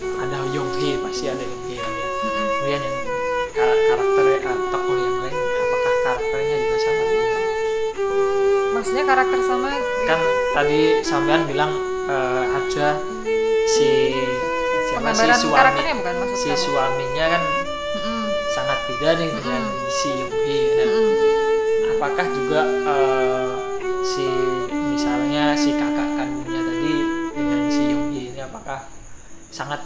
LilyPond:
\new Staff \with { instrumentName = "violin" } { \time 4/4 \tempo 4 = 68 fis'2 cis''4. b'8 | a'8 g'8 fis'4 b'4 a'4~ | a'4 g'4 fis'4 b'4 | a'8 e'8 fis'2 a'4 |
b'4 cis''4 b'4. cis''8 | d''2 cis''4 a'4~ | a'4 g'2 fis'4 | d'2 e'4 d'4 | }